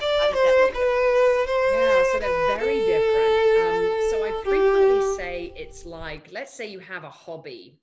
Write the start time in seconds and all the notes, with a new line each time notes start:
0.00 D5
0.33 C5
0.73 B4
1.46 C5
2.21 B4
2.59 A4
4.44 G4